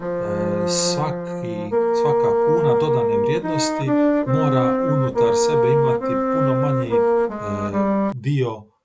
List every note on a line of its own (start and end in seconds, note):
0.00 1.69 F3
1.69 3.41 A#3
3.41 3.84 D#4
3.85 4.25 D4
4.25 5.11 C4
5.14 5.99 A#3
5.99 6.85 C4
6.89 7.28 A#3
7.28 7.71 G#3
7.71 8.12 G3